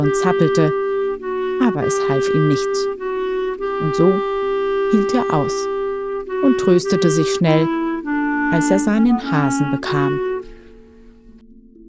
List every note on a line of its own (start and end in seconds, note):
0.00 1.19 G4
1.19 1.78 F#4
1.78 2.96 G4
2.97 3.56 F#4
3.58 6.25 G4
6.26 6.81 F#4
6.81 7.41 G4
7.43 8.02 E4
8.02 8.91 D4
8.91 9.06 C#4
9.06 9.21 B3
9.21 9.81 C#4
9.82 10.41 F#4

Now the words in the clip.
und zappelte, aber es half ihm nichts. Und so hielt er aus und tröstete sich schnell, als er seinen Hasen bekam.